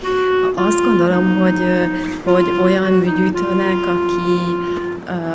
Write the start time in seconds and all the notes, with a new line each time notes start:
0.02 F#4
0.54 F4
1.08 D#4
2.24 F4
2.80 F#4
3.04 D#4
3.32 F4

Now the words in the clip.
Azt gondolom, hogy, hogy olyan műgyűjtőnek, aki